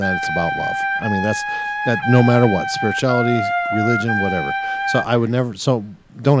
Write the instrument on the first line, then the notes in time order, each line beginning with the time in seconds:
trumpet
0.00 G5
1.01 G#5
2.01 G5
3.07 F5
4.06 G5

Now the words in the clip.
then it's about love. I mean, that's that no matter what, spirituality, religion, whatever. So I would never. So don't